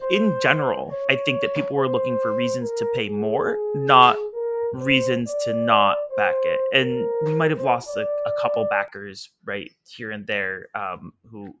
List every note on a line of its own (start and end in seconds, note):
0.00 0.87 C5
0.89 1.75 C#5
1.75 2.61 C5
2.61 3.04 A#4
3.04 4.32 G#4
4.32 4.76 A#4
4.78 5.21 C5
5.25 6.10 D5
6.10 6.74 C5
6.74 7.57 A#4
7.57 7.78 C5
7.85 8.88 D5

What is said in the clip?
In general, I think that people were looking for reasons to pay more, not reasons to not back it. And we might have lost a, a couple backers right here and there um, who